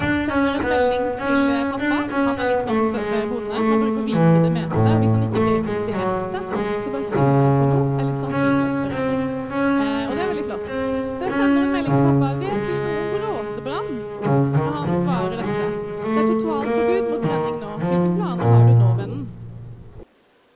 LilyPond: \new Staff \with { instrumentName = "double bass" } { \time 4/4 \tempo 4 = 101 d'8 cis'8 b4 cis'4 d'8 cis'8 | b8 a8 gis4 a4 e4 | a,4 a8 gis8 fis4 gis4 | cis2 cis'4 c'4 |
cis'4 gis4 c'4 cis'4 | cis4 gis2. | cis8 dis8 f8 fis8 gis4 a4 | ais4 dis4 f4 ais,4 | }